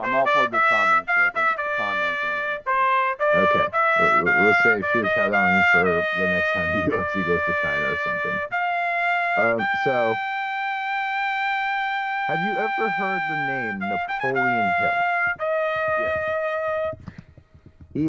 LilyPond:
\new Staff \with { instrumentName = "trumpet" } { \time 4/4 \tempo 4 = 113 c''8 d''8 e''4 f''8 e''8 d''4~ | d''4 c''4 d''4 e''4 | f''4 d''8 dis''8 f''4 dis''4~ | dis''4 d''2. |
f''2 g''2~ | g''1~ | g''2 f''8 g''16 gis''16 f''4~ | f''4 dis''2. | }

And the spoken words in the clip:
I'm all for a good con man story. I think the, the con man's gonna win this one. Okay. Let's save Xu Xiaodong for the next time the UFC goes to China or something. Um, so, have you ever heard the name Napoleon Hill? Yes. He